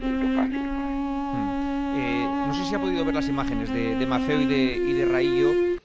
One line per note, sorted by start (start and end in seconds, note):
0.00 0.51 C4
0.51 3.66 C#4
3.66 4.71 C4
4.72 5.78 F4